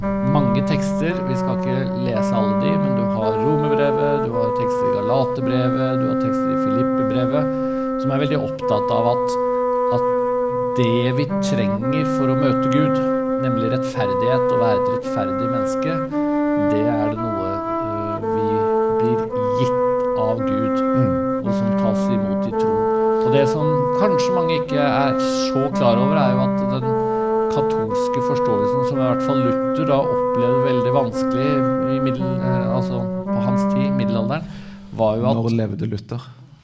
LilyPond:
\new Staff \with { instrumentName = "bassoon" } { \time 4/4 \tempo 4 = 56 g4 fis4 g4 a4 | b4 c'2. | b2~ b8 g8 c'4~ | c'4 b4 c'4 d'4 |
e'4 a4 b4 c'4 | g4 a4 b4 c'4 | g4 a4 b4 c'4 | b4 c'4 fis4 g4 | }